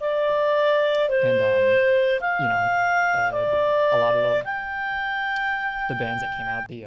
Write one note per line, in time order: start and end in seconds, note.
0.00 1.09 D5
1.09 2.20 C5
2.20 3.31 F5
3.31 4.42 D5
4.44 6.66 G5